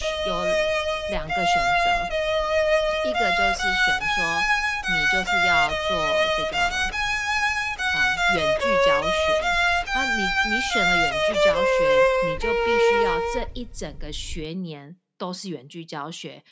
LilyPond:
\new Staff \with { instrumentName = "violin" } { \time 4/4 \tempo 4 = 143 dis''2. f''4~ | f''4 dis''2~ dis''8 f''8~ | f''8 fis''4 gis''2 fis''8~ | fis''8 f''4 dis''2 f''8 |
fis''8 gis''2 fis''4 f''8 | dis''8 cis''4 dis''4 f''4 g''8~ | g''4. f''4 dis''8 d''8 c''8~ | c''4. ais'2~ ais'8 | }